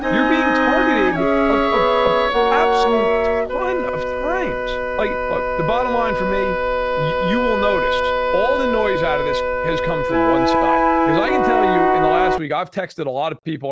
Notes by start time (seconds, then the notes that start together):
0.00 C4 D#4 D#5 G#5
1.11 C#4 C#5 E5
1.18 G#4
1.71 B3
2.29 A#3 F#4 F#5
2.90 E5
3.44 B3 B4 D#5
10.07 E4 G#5
11.23 D#4 F#4 F#5